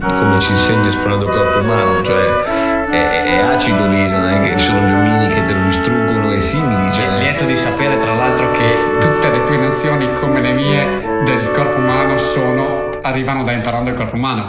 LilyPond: <<
  \new Staff \with { instrumentName = "flute" } { \time 4/4 \tempo 4 = 147 ais'4 b'2 dis''4 | cis''4 d''4 e''4 fis''4~ | fis''4 e''2 fis''4~ | fis''4 e''2.~ |
e''2. cis''4 | d''1~ | d''2. cis''4 | d''1 | }
  \new Staff \with { instrumentName = "oboe" } { \time 4/4 fis'2. b'4 | cis''4 b'4 a'2 | b'2 a'2~ | a'1 |
b'2 gis'4 a'4~ | a'1~ | a'2 b'4 a'4~ | a'1 | }
  \new Staff \with { instrumentName = "clarinet" } { \time 4/4 cis'4 dis'2 fis'4~ | fis'2 e'4 d'4~ | d'2 cis'4 d'4~ | d'4 cis'2. |
b2 e'2 | fis'1~ | fis'2 g'8 fis'8 e'4 | fis'1 | }
  \new Staff \with { instrumentName = "bassoon" } { \time 4/4 fis4 b,2 b4 | ais4 b4 cis'4 d'4 | b4 g4 a8 g8 fis8 e8 | d4 a2. |
gis2 e4 a4 | d1~ | d4 d'4 g4 a4 | d1 | }
>>